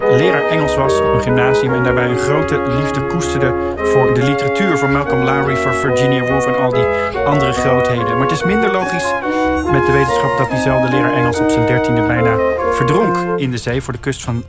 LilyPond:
<<
  \new Staff \with { instrumentName = "trumpet" } { \time 4/4 \tempo 4 = 143 dis''2 cis''4 b'4 | ais'4 gis'2.~ | gis'4 dis''4 f''2 | fis''4 e''4 dis''2 |
e''4 fis''8 e''8 dis''4 cis''4 | fis''4 gis''4 fis''4 gis''4 | ais''4 gis''2 fis''4~ | fis''4 f''8 dis''8 cis''4 c''4 | }
  \new Staff \with { instrumentName = "horn" } { \time 4/4 gis'2 ais'4 gis'4 | fis'2 f'8 dis'8 f'4~ | f'4 gis'2. | fis'2. b'4~ |
b'4 cis''4 b'4 gis'4 | ais'4 cis''4 b'4 gis'4 | cis''4 dis''4 ais'2~ | ais'4 c''4. ais'4 a'8 | }
  \new Staff \with { instrumentName = "trombone" } { \time 4/4 b8 cis'8 dis'2. | cis'1~ | cis'4 c'4 cis'2~ | cis'2 b4 fis'4 |
gis'4 fis'2 f'4 | fis'4. f'8 fis'4 f'4~ | f'4 dis'4 f'4 dis'4~ | dis'4 c'4 f'2 | }
  \new Staff \with { instrumentName = "tuba" } { \time 4/4 gis8 ais8 b4 g4 gis4 | ais8 b8 cis'2 cis4 | cis'4 gis4 cis'2 | ais2 b2 |
gis4 ais4 b2 | ais8 fis8 cis'4 dis'4 f'4 | ais4 c'4 d'4 dis'4~ | dis'4 a4 ais4 f4 | }
>>